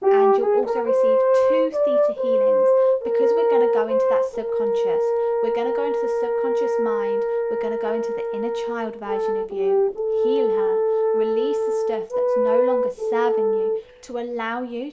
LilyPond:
\new Staff \with { instrumentName = "horn" } { \time 4/4 \tempo 4 = 139 g'4 gis'8 ais'8 c''2 | d''4 c''2 ais'4~ | ais'4 c''4 ais'2~ | ais'1~ |
ais'1~ | ais'4 a'4 g'4 a'4~ | a'1 | b'2 a'2 | }